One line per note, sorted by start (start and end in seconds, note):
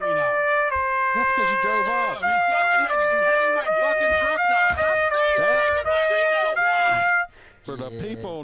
0.00 0.70 D5
0.70 2.17 C5
2.22 2.89 F5
2.89 3.62 D5
3.65 4.37 D#5
4.37 4.74 F5
4.76 5.10 D#5
5.10 5.83 D5
5.84 6.55 D#5
6.55 7.28 F5